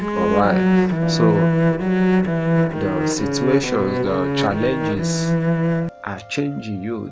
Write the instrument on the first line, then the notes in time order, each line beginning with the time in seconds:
cello
0.00 G#3
0.43 F#3
0.90 E3
1.79 F#3
2.25 E3
2.72 D#3
3.18 C#3
3.62 B2
4.05 C#3
4.52 D#3
4.98 E3